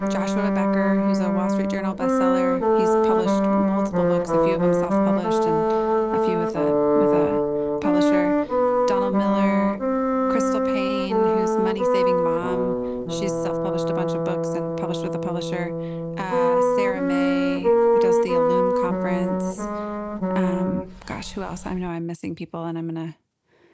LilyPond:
\new Staff \with { instrumentName = "bassoon" } { \time 4/4 \tempo 4 = 92 g2. c'4 | a4 g4 f8 e8 f8 g8 | a2 d2 | d'4 b4 g4 c'4~ |
c'4 a4 b4 b,4 | e1~ | e4 b4 cis'4 ais4 | b4 fis4 gis4 fis4 | }